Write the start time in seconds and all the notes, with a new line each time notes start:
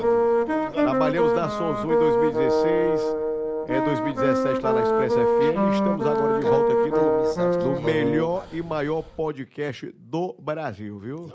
0.00 A#3
0.47 D#4
0.75 D4
0.90 C4
1.16 A#3
1.41 G#3
1.87 A#3
2.32 D#3
3.67 D#4
4.16 C4
4.62 A3
5.07 A#3
5.54 G3
5.98 A3
6.42 A#3
6.89 D#3
7.34 F3
7.82 A#2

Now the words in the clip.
adentro. Anos. Trabalhamos na Sonzum em 2016, é, 2017 lá na Expressa FM. e Estamos agora de Cara, volta aqui no, no não melhor paga, e né? maior podcast do Brasil, viu?